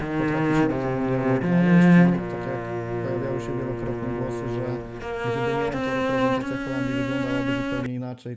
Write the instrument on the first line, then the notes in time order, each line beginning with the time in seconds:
cello
0.00 D#3
0.69 C3
1.42 F3
2.17 A#2
5.01 A#3
5.72 C4
6.41 C#4